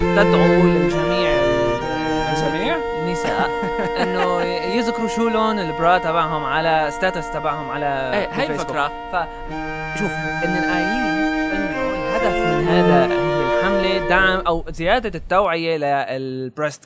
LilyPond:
<<
  \new Staff \with { instrumentName = "violin" } { \time 4/4 \tempo 4 = 133 c''2 d''2 | g''2 f''2~ | f''1~ | f''1~ |
f''1~ | f''4 g''2.~ | g''2. f''4 | dis''4 d''2. | }
  \new Staff \with { instrumentName = "violin" } { \time 4/4 a'2 ais'2~ | ais'1~ | ais'1~ | ais'1~ |
ais'1~ | ais'1~ | ais'2 c''2 | a'4 ais'2. | }
  \new Staff \with { instrumentName = "viola" } { \time 4/4 f'1 | dis'2 d'2~ | d'1~ | d'1~ |
d'1~ | d'4 dis'2.~ | dis'2. f'4~ | f'1 | }
  \new Staff \with { instrumentName = "cello" } { \time 4/4 f2 ais4 ais,4 | dis2 ais2~ | ais1~ | ais1~ |
ais1~ | ais4 dis2. | dis'4. d'8 c'8 ais8 a4 | f4 ais2. | }
>>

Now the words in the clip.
تدعو للجميع ال- للجميع النساء إنه يذكروا شو لون ال bra تبعهم على status تبعهم على إيه هاي. الفكرة. ف شوف إن قايلين إنه الهدف من هذا هي الحملة دعم أو زيادة التوعية لل breast